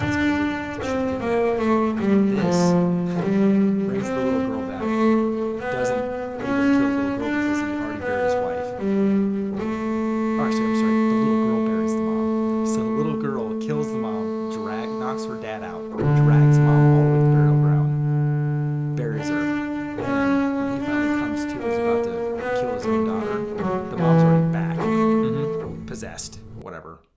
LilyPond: \new Staff \with { instrumentName = "double bass" } { \time 4/4 \tempo 4 = 75 d'4 c'8 ais8 a8 g8 f4 | g4 c'4 a4 b4 | cis'4 d'4 b4 g4 | a1~ |
a1 | d1 | d'4 cis'4 d'4 ais4 | b8 a8 gis8 fis8 e4 a4 | }